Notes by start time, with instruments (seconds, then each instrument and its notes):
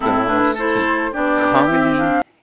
0.00 bassoon A3, clarinet C4, oboe E4, flute A4
0.26 clarinet D4, flute B4
0.54 clarinet E4, oboe A4, flute C5
1.12 bassoon B3, clarinet D4, oboe G4, flute D5
1.66 clarinet C4, bassoon C4, flute E5
1.96 clarinet D4, flute F5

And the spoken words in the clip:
gøre os til kongelige,